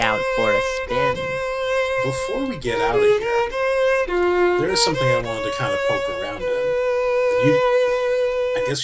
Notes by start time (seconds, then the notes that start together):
0.00 C5
0.88 B4
1.15 C5
2.65 A#4
2.93 G#4
3.20 A#4
3.51 C5
4.07 F4
4.68 A#4
4.93 C5
5.24 C#5
6.39 B4